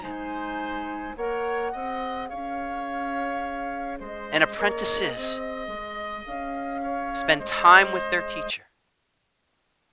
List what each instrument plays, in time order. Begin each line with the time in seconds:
0.00 bassoon G#3, clarinet D#4, oboe C5, flute G#5
1.16 bassoon A#3, clarinet A#4, oboe C#5, flute F#5
1.72 bassoon C4, clarinet G#4, oboe D#5
2.28 bassoon C#4, oboe C#5, flute F5
3.99 bassoon G#3, oboe C5, flute D#5
4.56 bassoon A#3, oboe C#5
5.11 bassoon C4, oboe D#5
5.67 bassoon G#3
6.25 bassoon C#4, flute F5
6.83 oboe C#5
7.38 bassoon G#3, oboe C5, flute D#5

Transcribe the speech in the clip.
him. And apprentices spend time with their teacher.